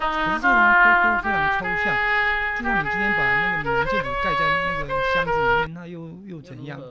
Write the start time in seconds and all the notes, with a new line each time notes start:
0.00 D#4
0.42 F4
1.22 G4
1.62 G#4
2.63 G4
2.84 G#4
3.64 A#4
3.85 C5
4.03 C#5
4.88 C5
5.26 A#4